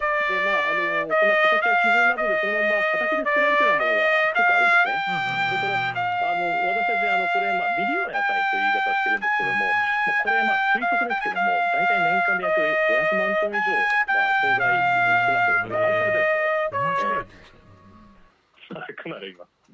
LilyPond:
\new Staff \with { instrumentName = "trumpet" } { \time 4/4 \tempo 4 = 111 d''2 dis''4 f''4 | dis''2 d''4 dis''4 | f''4 g''2 f''4~ | f''2. g''4~ |
g''4 gis''2 g''4 | f''8 g''16 gis''16 f''2 dis''4~ | dis''4 gis''4 g''4 f''4~ | f''4 dis''2 cis''4 | }